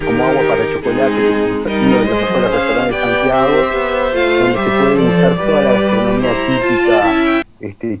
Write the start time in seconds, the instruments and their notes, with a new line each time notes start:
0.00 cello D#3, viola D#4, violin G4 A#4
0.81 cello G#3, viola C4, violin D#4 G#4
1.66 cello G3, viola D#4, violin A#4 D#5
2.05 cello G#3, viola G#4, violin C5
2.28 cello F#3
2.47 cello C#4, violin F5
2.89 cello B3, viola G4, violin D5 G5
3.31 cello C4, violin C5 E5
3.72 cello B3
4.12 cello A3, viola F4, violin F5
4.54 cello G3, viola G4, violin E5
4.95 cello F3, viola A4, violin D5
5.36 cello G3, viola G4, violin B4
6.19 cello E4, violin C5 A#5
6.61 cello F4, viola F4, violin A5
6.83 violin D5
7.02 cello C#4, viola E4, violin E5
7.25 violin G5